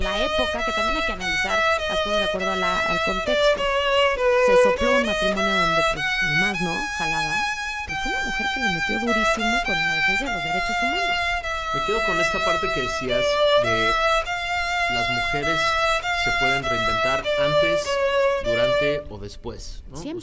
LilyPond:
\new Staff \with { instrumentName = "violin" } { \time 4/4 \tempo 4 = 101 dis''4 e''4 fis''8 e''8 dis''4 | e''4. d''8 cis''4 b'4 | cis''8 dis''8 e''4 fis''4 gis''4~ | gis''4~ gis''16 g''2 e''8 f''16~ |
f''16 g''4 f''2 e''8.~ | e''2 d''4 e''4 | f''2 e''4 f''4 | e''4 d''4 cis''4 d''4 | }